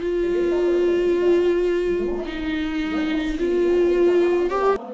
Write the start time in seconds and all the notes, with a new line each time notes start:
0.00 F4
2.25 D#4
3.38 F4
4.49 G4